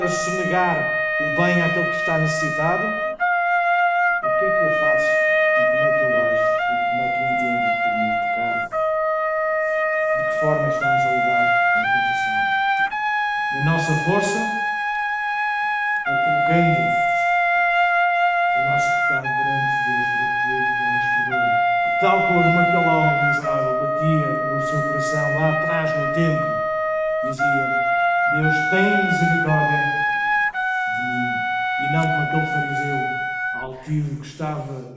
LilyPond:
\new Staff \with { instrumentName = "trumpet" } { \time 4/4 \tempo 4 = 57 dis''2. f''4 | dis''2~ dis''16 f''4.~ f''16~ | f''16 dis''2 f''4 g''8.~ | g''16 gis''2. f''8.~ |
f''2~ f''16 gis''4.~ gis''16~ | gis''16 f''2 dis''4.~ dis''16~ | dis''2 f''4 fis''4 | gis''4 fis''2. | }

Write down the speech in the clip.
a sonegar o bem àquele que está necessitado. O que é que eu faço? E como é que eu acho? E como é que eu entendo o meu pecado? De que forma estamos a lidar com a tentação? Da nossa força? Ou colocando o nosso pecado perante Deus para que Ele nos perdoe? Tal como aquele homem miserável batia no seu coração lá atrás no templo, dizia: Deus tem misericórdia de mim. E não como aquele fariseu altivo que estava